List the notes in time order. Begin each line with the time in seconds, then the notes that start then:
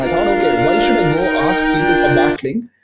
0.00 D4 F4 A#4 F5
1.16 D#4 G5
1.77 D4 F4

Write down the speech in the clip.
I thought, okay, why should I go ask people for backlink?